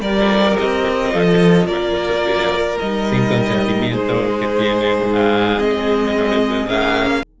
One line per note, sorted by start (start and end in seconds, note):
0.00 0.56 G3
0.00 1.14 G4
0.00 1.12 A#4
0.00 0.57 D5
0.58 1.14 C4
0.58 1.67 D#5
1.13 1.66 F3
1.13 2.81 F4
1.13 1.67 A4
1.66 2.77 A#3
1.66 3.89 A#4
1.66 2.78 D5
2.78 3.88 G3
2.78 5.57 D#4
2.78 3.90 D#5
3.88 4.99 G#3
3.88 7.23 G#4
3.88 5.58 C5
5.03 5.58 G#2
5.57 6.67 G#3
5.57 6.68 C4
5.57 6.69 D#5
6.67 7.23 A#3
6.67 7.23 C#4
6.67 7.23 F5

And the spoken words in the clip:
eh, respecto a que se suben muchos videos sin consentimiento que tienen a eh, menores de edad